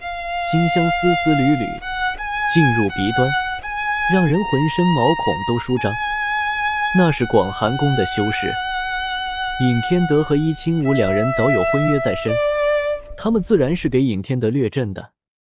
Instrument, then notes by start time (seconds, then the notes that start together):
violin
0.00 F5
1.80 F#5
2.18 G#5
2.89 F#5
3.62 G#5
4.33 A#5
5.76 G#5
7.20 F#5
10.84 E5
12.27 D5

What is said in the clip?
馨香丝丝缕缕，进入鼻端，让人浑身毛孔都舒张。那是广寒宫的修士，尹天德和伊清武两人早有婚约在身，他们自然是给尹天德掠阵的。